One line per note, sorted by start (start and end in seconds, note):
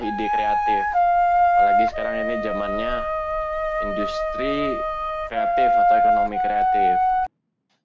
0.00 0.93 G#5
0.93 1.90 F5
1.91 5.30 D#5
5.32 6.29 F5
6.29 7.26 F#5